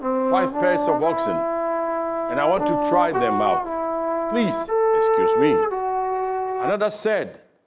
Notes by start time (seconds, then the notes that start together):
0.00 C4
0.52 D4
1.01 E4
2.58 D4
3.13 F#4
3.64 E4
4.67 A4
5.70 F#4